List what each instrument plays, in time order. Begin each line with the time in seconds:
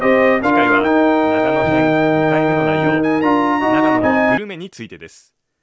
0.00 tuba C4, trombone G4, horn C5, trumpet D#5
0.41 tuba D4, trombone F4, horn A#4, trumpet F5
0.80 tuba D#4, trombone D#4, trumpet G5
1.63 tuba D#3
2.83 tuba D#4
3.03 trumpet G#5
3.21 tuba D4, trombone F4, trumpet A#5
3.59 tuba D#4, trombone F#4, horn D#5
4.01 tuba C4, trombone D#4, trumpet G#5